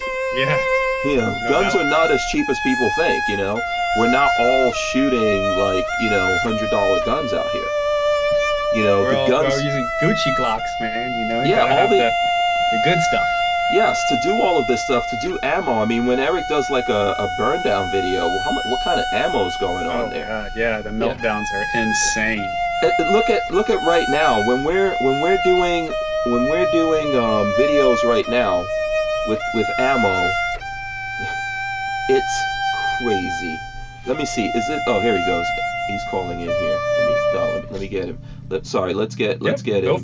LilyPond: \new Staff \with { instrumentName = "violin" } { \time 4/4 \tempo 4 = 51 c''4 f''4 gis''4 f''4 | dis''4 f''8 dis''8 d''2 | e''4 f''2.~ | f''4 fis''2.~ |
fis''2 gis''4 f''4 | fis''4 f''4 dis''4 d''4 | dis''4 f''4 g''2~ | g''4 f''2 d''4 | }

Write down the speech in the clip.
Yeah. You know, No guns doubt. are not as cheap as people think, you know. We're not all shooting like, you know, $100 guns out here. You know, we're the all, we're all using Gucci Glocks, man. You know, you Yeah, all have the- the, the good stuff. Yes, to do all of this stuff, to do ammo. I mean, when Eric does like a, a burn down video, how what kind of ammo is going on Oh there? god, yeah, the Yeah. meltdowns are insane. Uh, Look at look at right now when we're when we're doing when we're doing um, videos right now with with ammo. It's crazy. Let me see. Is it? Oh, here he goes. He's calling in here. Let me, uh, let me, let me get him. Let, sorry, let's get let's Yep, get go him.